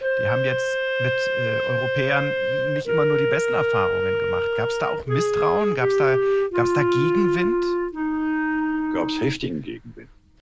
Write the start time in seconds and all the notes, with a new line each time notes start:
0.00 C5
2.85 A#4
5.07 G#4
5.78 G4
6.51 F4
7.92 D#4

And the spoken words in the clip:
die haben jetzt mit äh, Europäern nicht immer nur die besten Erfahrungen gemacht. Gab es da auch Misstrauen? Gab es da, gab's da Gegenwind? Da gab es heftigen Gegenwind,